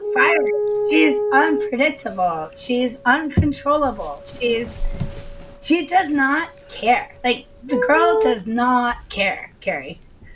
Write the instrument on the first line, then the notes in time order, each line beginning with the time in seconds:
horn
0.00 G#4
1.72 C#5
7.69 B4
7.92 A4